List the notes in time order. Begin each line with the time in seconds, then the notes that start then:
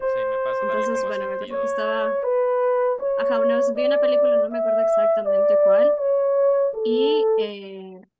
0.00 C5
1.49 C#5
2.23 B4
2.99 C#5
3.75 D5
4.50 E5
5.25 D5
5.97 C#5
6.73 A4